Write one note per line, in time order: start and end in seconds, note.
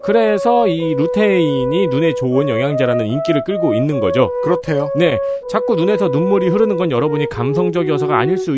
0.00 0.77 C#5
0.78 2.31 B4
2.31 2.69 C#5
2.69 3.07 D#5
3.08 3.47 E5
3.48 3.86 D#5
3.89 4.24 C#5
4.24 4.62 B4
4.64 5.41 C#5
5.42 6.94 B4
6.94 7.33 A#4
7.34 7.72 G#4
7.72 8.47 F#4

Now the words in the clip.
그래서 이 루테인이 눈에 좋은 영양제라는 인기를 끌고 있는 거죠. 그렇대요. 네. 자꾸 눈에서 눈물이 흐르는 건 여러분이 감성적이어서가 아닐 수